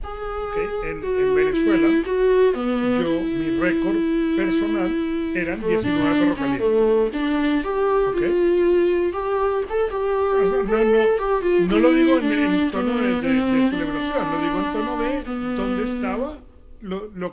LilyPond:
\new Staff \with { instrumentName = "viola" } { \time 4/4 \tempo 4 = 118 gis'2 fis'4 e'4 | fis'4 b4 e'2~ | e'2. a8 d'8~ | d'8 cis'8 a4 d'4 g'4 |
f'2 g'4 a'8 g'8~ | g'4 a'4 g'8 f'8 e'4 | d'4 b4 c'4 d'4~ | d'2 b2 | }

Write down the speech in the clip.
¿ok? En, en Venezuela, yo, mi récord personal eran 19 perros calientes. ¿Ok? no, no, no lo digo en, tono de, celebración, lo digo en tono de dónde estaba lo, lo,